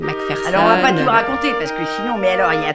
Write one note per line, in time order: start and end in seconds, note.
0.00 0.55 D#4
0.00 0.55 G4
0.00 0.83 A#4
0.00 0.55 D#5
0.55 1.10 D4
0.55 1.09 F4
0.55 1.62 F5
0.83 1.10 C5
1.09 1.63 A#3
1.09 2.45 A#4
1.09 1.63 D5
1.62 2.17 D#4
1.62 2.15 D#5
1.62 2.17 G5
2.15 2.72 A#3
2.15 2.69 D5
2.15 2.72 F5
2.45 2.72 G#4